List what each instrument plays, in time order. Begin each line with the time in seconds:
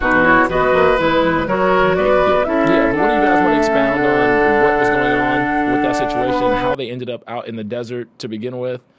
0.00 bassoon B2, clarinet D#4, oboe F#4, flute B4
0.23 clarinet E4, flute C#5
0.49 bassoon B3, clarinet F#4, oboe B4, flute D#5
0.73 bassoon A#3
0.97 bassoon G#3, clarinet E4, flute B4
1.46 bassoon F#3, clarinet F#4, oboe A#4, flute C#5
1.95 bassoon B3, oboe B4, flute D5
2.44 bassoon C#4, clarinet E4, oboe A4, flute E5
2.94 bassoon D4, clarinet D4, flute F#5
3.43 bassoon A3, flute E5
3.68 clarinet C#4
3.90 bassoon D3, clarinet D4, flute F#5
5.80 bassoon D4
6.26 bassoon B3, oboe B4